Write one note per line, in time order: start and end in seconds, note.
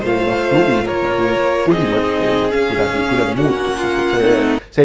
0.00 0.85 A3
0.00 1.68 F4
0.00 0.83 C5
0.00 0.87 F5
0.84 1.69 A#3
0.84 1.68 A#4
0.84 1.70 C#5
1.68 2.53 C4
1.68 2.50 D#4
1.68 3.35 G#4
1.68 2.51 D#5
2.50 4.17 C#4
2.50 3.37 C#4
2.50 3.34 F5
3.36 4.20 A#3
3.36 3.77 F#4
3.36 4.59 F#5
3.77 4.19 F4
4.18 4.59 A3
4.18 4.59 C4
4.18 4.59 D#4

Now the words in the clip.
või noh, klubi nüüd nagu põhimõtteliselt kuidagi, kuidagi muutuks, sest et see, see